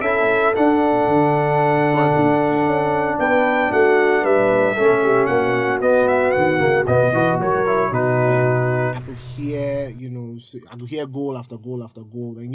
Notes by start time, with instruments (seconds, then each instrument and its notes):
0.00 tuba C#4, trombone E4, horn A4, trumpet E5
0.55 trombone D4, tuba D4, trumpet F#5
1.07 tuba D3
2.15 tuba D4
2.65 tuba C#4
3.18 tuba B3, horn B4, trumpet G5
3.70 tuba A3, horn F#4, trumpet F#5
4.22 tuba G3, horn B4, trumpet E5
4.73 tuba A3, trombone C#4, horn A4
5.02 horn G4
5.26 tuba A#3, horn F#4, trumpet F#5
5.80 tuba B3, trombone B3, trumpet D#5
6.07 trumpet E5
6.31 tuba D#3, trumpet F#5
6.58 tuba C#3, trombone A#3
6.86 tuba B2, trombone B3, trumpet D#5
7.12 tuba E3, trombone F#4, horn B4
7.40 tuba F#3, horn A#4, trumpet C#5
7.66 trombone E4
7.90 tuba B2, trombone D#4, horn F#4, trumpet B4